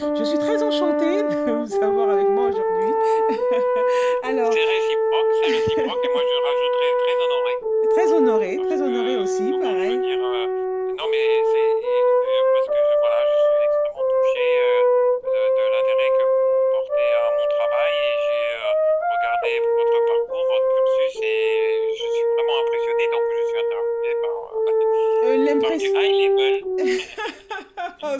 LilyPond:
\new Staff \with { instrumentName = "horn" } { \time 4/4 \tempo 4 = 71 d'2 g'4 a'4 | b'4 a'2 b'4~ | b'4 a'4 fis'2~ | fis'4 a'4 b'8 c''8 d''4~ |
d''8 c''8 b'4 c''2 | d''2 dis''8 f''8 ais'4 | c''4 a'4 ais'2~ | ais'4 a'4. g'4 fis'8 | }